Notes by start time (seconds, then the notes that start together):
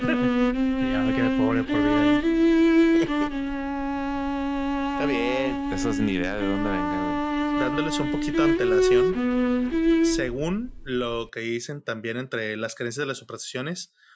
0.00 B3
0.54 C4
1.68 D4
2.22 E4
3.07 D4
3.30 C#4
6.40 D4
8.33 E4
8.57 F#4
9.14 B3
9.71 E4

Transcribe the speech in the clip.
Ya me quedé pobre por vida ya. Está bien. Eso es ni idea de dónde venga, güey. dándoles un poquito de antelación, según lo que dicen también entre las creencias de las supersticiones,